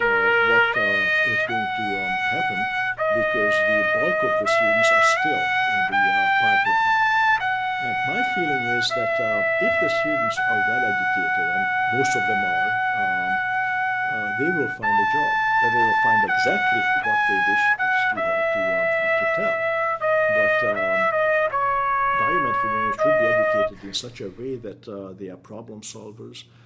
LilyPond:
\new Staff \with { instrumentName = "trumpet" } { \time 4/4 \tempo 4 = 81 ais'4 dis''4 fis''2 | dis''2 e''4 fis''4 | g''4 a''4 fis''2 | e''2 fis''2~ |
fis''1 | a''2 fis''4 gis''4 | fis''8 e''2~ e''8 dis''4 | e''8 dis''8 cis''2 dis''4 | }